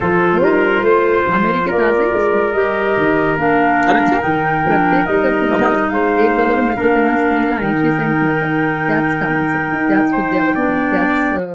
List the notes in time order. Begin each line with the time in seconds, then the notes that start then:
0.00 F3 F4 A4 C5
0.40 G3 A#4
0.81 A3 C5
1.26 F3
1.67 A#3 A#4 D5
2.12 G#3
2.51 G3 G4 D#5
2.97 D#3
3.36 A#3 D4 F5
4.20 D#3 D#4 G5
4.64 F3 D4
5.05 G3 D#4 D#5
5.89 G#3 C5 F5
6.76 A#3 D4 A#4
7.60 D#3 D#4 G5
9.72 D#4
10.12 C5
10.54 B3 D4 D5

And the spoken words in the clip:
आहे? हो हो हो. अमेरिकेत आजही असं आहे. प्रत्येक पुरुषाला एक डॉलर मिळतो तेव्हा स्त्रीला ऐंशी सेंट मिळतात. त्याच कामाचे त्याच हुद्द्यावरती त्याच